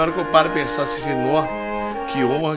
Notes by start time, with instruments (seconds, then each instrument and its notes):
0.00 cello D4, trombone F4, viola A#4, flute G#5
0.99 trombone D#4, cello D#4, flute G5
1.44 cello G#3, viola C5, flute G#5
1.92 cello A#3, trombone C#4, viola A#4, flute G5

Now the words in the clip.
hora que eu paro de pensar assim, que honra